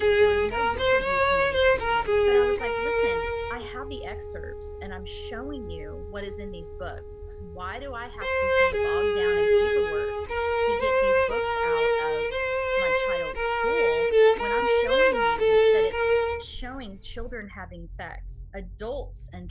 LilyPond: \new Staff \with { instrumentName = "violin" } { \time 4/4 \tempo 4 = 117 gis'4 ais'8 c''8 cis''4 c''8 ais'8 | gis'4 ais'2 gis'4~ | gis'1~ | gis'1 |
c''4 gis'2. | ais'4 c''4 ais'2 | c''2 ais'4. a'8 | ais'4 c''8 ais'8 a'4 ais'4 | }